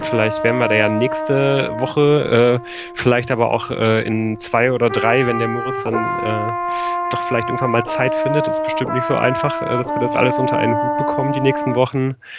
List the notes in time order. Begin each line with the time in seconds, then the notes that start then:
0.00 D#4
1.94 F4
4.88 G4
5.93 F4
7.86 D#4
8.87 E4
9.85 D4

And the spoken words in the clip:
Vielleicht werden wir da ja nächste Woche, äh, vielleicht aber auch äh, in zwei oder drei, wenn der Moritz dann äh, doch vielleicht irgendwann mal Zeit findet. Ist bestimmt nicht so einfach, äh, dass wir das alles unter einen Hut bekommen die nächsten Wochen.